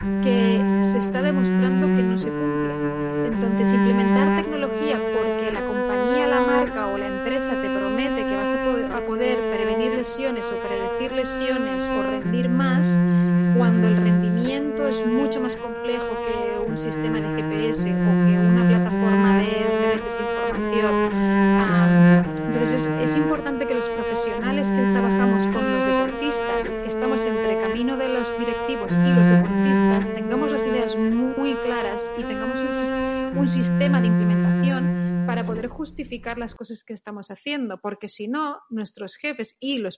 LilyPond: \new Staff \with { instrumentName = "cello" } { \time 4/4 \tempo 4 = 54 g4 fis4 d4 g4 | a4 b4 c'2 | a4 ais4 c'4 f4~ | f4 a4 ais4 dis4 |
f4 g8 a8 ais8 gis8 g8 f8 | dis4 ais4 g4 c'8 ais8 | a4 ais4 f8 g8 a4 | ais4 c'4 f2 | }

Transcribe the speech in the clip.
que se está demostrando que no se cumplen. Entonces, implementar tecnología porque la compañía, la marca o la empresa te promete que vas a poder, prevenir lesiones o predecir lesiones o rendir más, cuando el rendimiento es mucho más complejo que un sistema de GPS o que una plataforma de donde metes información, entonces, es, importante que los profesionales que trabajamos con los deportistas, que estamos entre camino de los directivos y los deportistas, tengamos las ideas muy claras y tengamos un, sistema de implementación para poder justificar las cosas que estamos haciendo, porque si no, nuestros jefes y los